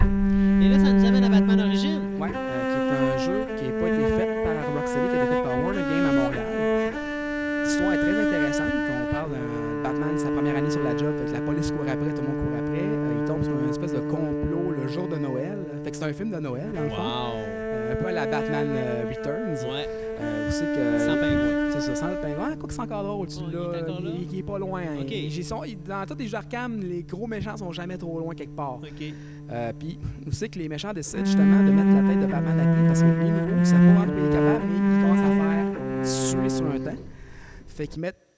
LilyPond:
\new Staff \with { instrumentName = "cello" } { \time 4/4 \tempo 4 = 52 g2 c'4 a4 | b4 cis'8 a8 d'2 | d1~ | d2~ d8 a4.~ |
a4. d'2 d8~ | d1~ | d2. g4 | e4 f8 d8 g4 c4 | }